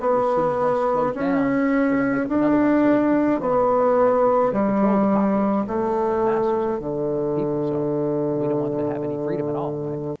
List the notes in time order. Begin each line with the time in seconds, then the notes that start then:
0.00 B3
1.14 C#4
2.28 D4
3.40 B3
4.52 G3
5.67 A3
6.79 D3